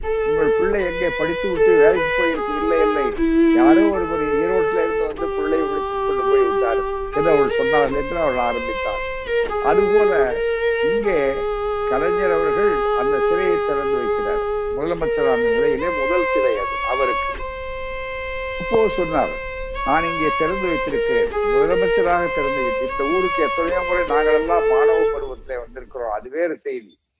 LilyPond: \new Staff \with { instrumentName = "viola" } { \time 4/4 \tempo 4 = 76 a'4 b'4 a'8 b'8 gis'4 | e'4 a'4. g'4.~ | g'4 gis'8 ais'8 c''4.~ c''16 ais'16 | gis'4 ais'4 gis'2~ |
gis'2. ais'4 | c''4 cis''4 c''2~ | c''4 cis''4 c''8 ais'8 gis'8 ais'8 | c''4 cis''4 c''8 ais'8 a'4 | }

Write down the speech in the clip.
உங்கள் பிள்ளை எங்கே படித்து விட்டு வேலைக்கு போயிருக்கு? இல்லை இல்லை. யாரோ ஒருவர் ஈரோட்டில இருந்து வந்து பிள்ளையை பிடித்து கொண்டு போய் விட்டார் என்று அவள் சொன்னார்கள் என்று அவள் ஆரம்பித்தார் அதுபோல இங்கே கலைஞர் அவர்கள் அந்த சிலையை திறந்து வைக்கிறார். முதலமைச்சரான நிலையிலே முதல் சிலை அது அவருக்கு. அப்போ சொன்னார் நான் இங்கே திறந்து வைத்திருக்கிறேன். முதலமைச்சராக திறந்து இந்த ஊருக்கு எத்தனையோ முறை நாங்கள் எல்லாம் மாணவ பருவத்திலே வந்திருக்கிறோம். அது வேறு செய்தி.